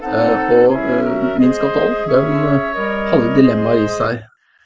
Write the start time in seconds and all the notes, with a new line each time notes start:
0.00 C4 D#4 A4 F#5
0.69 C#4 E4 G#4 E5
1.05 F#4 A#4
1.37 G#3 G#4 C5 D#5
2.06 C#4 C#5 E5
2.73 G3 A#4 D#5
3.41 G#3 G#4 C5